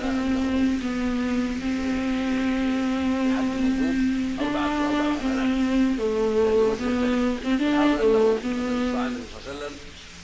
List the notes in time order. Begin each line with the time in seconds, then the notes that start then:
0.00 C4
0.81 B3
1.59 C4
4.39 D4
5.20 C4
5.98 A3
6.78 B3
7.43 C4
7.59 D4
7.99 A3
8.43 B3